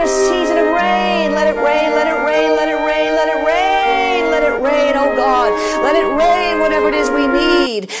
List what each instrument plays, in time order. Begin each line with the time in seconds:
0.00 bassoon C4, trombone D#4, viola G4, trumpet D#5
0.38 viola G#4
0.78 bassoon G3, viola A#4
1.54 bassoon A#3, trombone D4, trumpet F5
2.31 bassoon D#3, trombone D#4, trumpet G5
3.05 bassoon D#4
3.82 bassoon A#3, trombone C#4, trumpet F5
4.60 bassoon C4, trombone D#4, trumpet D#5
4.99 viola G#4
5.34 bassoon D#4
5.40 trumpet C#5
5.74 viola G4
6.14 bassoon G#3, viola G#4, trumpet C5
6.91 bassoon C#4, trombone F4, trumpet A#4
7.31 viola F4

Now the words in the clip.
a season of rain. Let it rain. Let it rain. Let it rain. Let it rain. Let it rain. Oh God. Let it rain whatever it is we need.